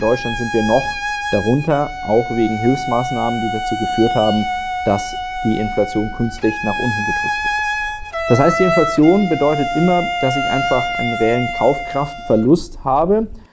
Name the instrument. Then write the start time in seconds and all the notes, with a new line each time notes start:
violin
0.00 G#5
1.69 F#5
6.41 G#5
8.12 E5
9.03 F5